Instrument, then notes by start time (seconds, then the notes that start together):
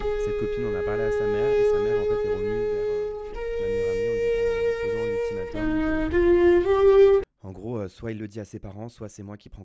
viola
0.00 G#4
3.34 A#4
5.54 D#4
6.12 F4
6.64 G4